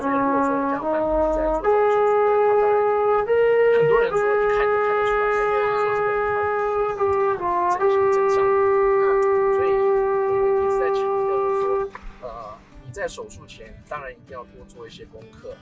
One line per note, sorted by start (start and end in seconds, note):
0.00 0.81 C#4
0.81 1.63 D#4
1.63 3.26 G#4
3.26 4.08 A#4
4.10 6.97 G#4
6.97 7.38 G4
7.38 7.79 F4
7.79 11.90 G4